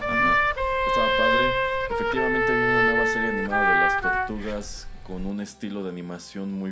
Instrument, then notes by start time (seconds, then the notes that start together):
oboe
0.00 D5
0.56 C5
1.89 A#4
2.15 A4
3.50 G4
4.02 F#4